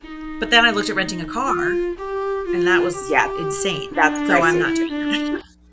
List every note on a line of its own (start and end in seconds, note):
0.03 1.46 D#4
1.46 1.96 F4
1.98 2.45 G4
2.45 2.93 F4
2.93 3.91 G4
3.94 4.41 D4
4.41 4.64 F4
4.64 4.89 E4
4.89 5.38 D4